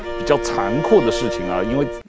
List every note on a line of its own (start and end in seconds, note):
0.00 2.01 A#3
0.00 2.00 F4
0.00 2.00 A#4
0.00 2.01 D5